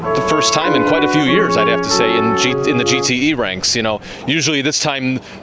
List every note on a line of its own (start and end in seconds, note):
0.00 0.64 A3
0.00 0.62 E4
0.00 0.62 A4
0.00 0.60 C#5
0.60 1.25 D4
0.60 0.94 F4
0.60 0.94 G#4
0.60 1.23 B4
0.94 1.25 F#4
0.94 1.27 F#4
1.25 1.88 F3
1.25 3.14 C#4
1.25 1.89 G#4
1.25 1.88 C#5
1.89 2.52 F#3
1.89 2.80 F#4
1.89 2.49 A4
2.49 3.14 C#3
2.49 3.11 G#4
2.80 3.12 F4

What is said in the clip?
the first time in quite a few years, I'd have to say, in G- in the GTE ranks. You know, usually this time